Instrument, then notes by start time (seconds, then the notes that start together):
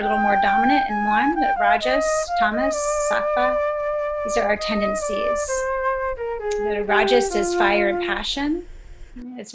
flute
0.00 G5
0.87 G#5
1.35 G5
1.56 F5
1.79 D#5
2.26 F5
2.50 D#5
2.73 D5
4.55 D#5
5.01 D5
5.47 C5
6.16 A#4
6.39 G#4
6.86 G4
7.30 F4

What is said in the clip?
a little more dominant in one. Rajas, tamas, sattva. These are our tendencies. The rajas is fire and passion. It's